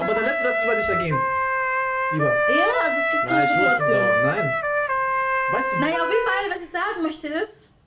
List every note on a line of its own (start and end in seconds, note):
0.00 1.08 E5
1.11 2.18 C5
2.18 2.72 D5
2.73 3.27 E5
3.27 3.79 F5
3.79 4.33 D5
4.36 4.62 E5
4.62 4.88 D5
4.88 5.91 C5
5.91 6.45 B4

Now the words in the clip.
aber dann lässt du das über dich ergehen. Lieber. ja, also es gibt Nein, so ich es sauer. Situationen. Nein. Weißt du, Naja, auf jeden Fall, was ich sagen möchte ist,